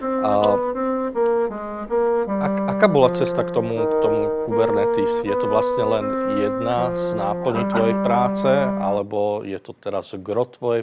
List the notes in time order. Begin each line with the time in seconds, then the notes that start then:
0.00 C4
0.39 B3
0.74 C4
1.14 A#3
1.49 G#3
1.89 A#3
2.26 G3
2.99 F3
3.74 D#3
4.49 A#3
5.25 B3
5.98 C4
6.76 F3
7.53 G3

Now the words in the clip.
Uh, ak, aká bola cesta k tomu, k tomu Kubernetes? Je to vlastne len jedna z náplní tvojej práce, alebo je to teraz gro tvojej